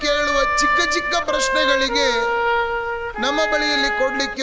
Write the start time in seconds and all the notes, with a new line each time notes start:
0.00 D5
1.27 C5
1.88 A#4
3.14 G#4